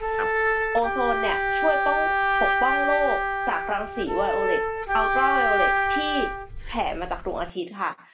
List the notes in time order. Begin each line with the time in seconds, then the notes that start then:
0.00 A4
0.83 G4
4.07 A4
4.86 G4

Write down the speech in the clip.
ครับโอโซนเนี่ยช่วยป้องปกป้องโลกจากรังสีไวโอเลตอัลตราไวโอเลตที่แผ่มาจากดวงอาทิตย์ค่ะ